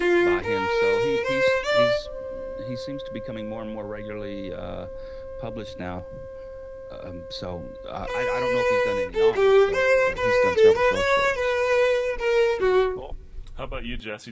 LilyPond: \new Staff \with { instrumentName = "violin" } { \time 4/4 \tempo 4 = 148 f'4 ais'2 c''4 | d''4 c''2.~ | c''1~ | c''1~ |
c''1 | b'2~ b'8 a'8 g'4 | c''4 b'4 a'8 b'8 cis''4 | b'2 ais'4 fis'4 | }